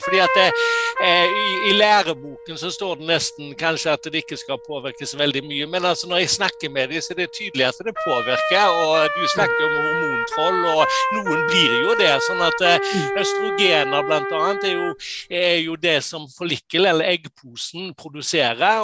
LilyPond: \new Staff \with { instrumentName = "trumpet" } { \time 4/4 \tempo 4 = 128 cis''8 c''8 ais'4 c''2 | ais'1~ | ais'1~ | ais'1~ |
ais'4 dis''2 d''4 | ais'2 a'4 c''4 | ais'2. g'4~ | g'1 | }